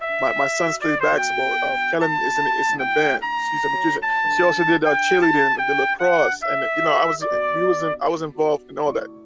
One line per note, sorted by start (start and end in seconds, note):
0.00 0.80 E5
0.80 1.00 D5
1.00 1.17 C5
1.17 1.97 G5
1.99 2.78 A5
2.78 3.18 G5
3.21 4.01 A#5
4.01 4.81 A5
4.84 5.21 G5
5.21 5.58 A5
5.58 5.98 G5
5.98 6.38 F#5
6.41 7.20 E5
7.20 8.00 D5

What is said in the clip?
my my son plays basketball. Um, Kellen is in is in the band. She's a musician. She also did uh, cheerleading, the lacrosse, and you know, I was we was in, I was involved in all that.